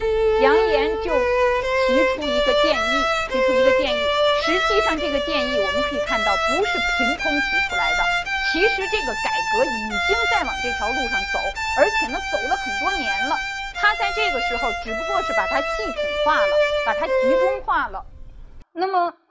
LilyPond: \new Staff \with { instrumentName = "violin" } { \time 4/4 \tempo 4 = 109 a'2 b'4 c''4 | d''4 e''4 c''4 d''4 | e''4 d''2 e''4 | f''4 g''4 f''4 g''4 |
a''2 f''4 g''4~ | g''4 a''4 g''2~ | g''4 f''2 e''4~ | e''4 d''2 c''4 | }